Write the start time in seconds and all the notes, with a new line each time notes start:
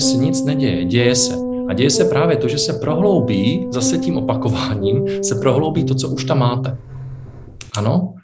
0.00 C4
0.97 B3
1.92 A3
2.87 B3
3.80 C4
4.79 G3
5.75 C3